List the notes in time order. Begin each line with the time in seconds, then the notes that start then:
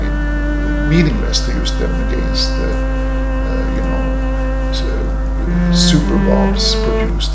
0.00 D4
1.10 C4
5.45 F3
6.03 G3
6.54 A3